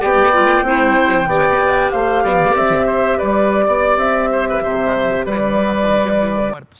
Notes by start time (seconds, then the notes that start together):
0.00 B3 G4 D5 G5
0.32 F4
0.61 C4 E4 C5
1.25 B3 G4 D5
1.91 A3 C5 F5
2.23 B3 D5
2.55 C4 E5
2.86 C5
3.17 G3 B4 D5
3.65 B3 D5
3.96 C4 E5
4.32 C5
4.49 B4
4.62 C3 C5
5.25 G3 B4 D5